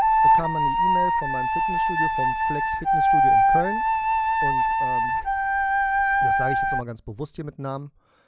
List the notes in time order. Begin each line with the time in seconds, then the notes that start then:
0.00 A5
0.42 A#5
1.21 A5
2.84 G5
3.62 A5
5.24 G5